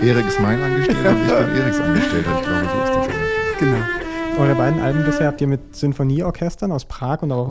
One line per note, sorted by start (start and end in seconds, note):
0.00 0.44 G4
0.45 0.89 F#4
0.90 1.34 E4
1.34 2.22 D4
2.25 2.44 C4
2.44 2.64 D4
2.64 3.09 C4
3.12 3.54 A4
3.54 3.76 G4
3.78 4.01 F4
4.02 4.91 E4
4.91 5.35 D4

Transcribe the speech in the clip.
Erik ist mein Angestellter und ich bin Eriks Angestellter. Ich glaube, so ist das ungefähr. Genau. Eure beiden Alben bisher habt ihr mit Sinfonieorchestern aus Prag und auch.